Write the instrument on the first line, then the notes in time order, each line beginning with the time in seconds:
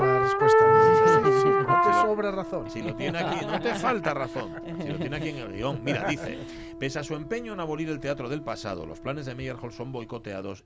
trombone
0.00 G4
0.40 A4
1.23 G4
1.67 F4
2.08 E4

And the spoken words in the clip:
la respuesta. Sí, Sí, sí, no te Si lo- sobra razón. Si lo tiene aquí, no te falta razón. Si lo tiene aquí en el guion. Mira, dice, pese a su empeño en abolir el teatro del pasado, los planes de Meyerhold son boicoteados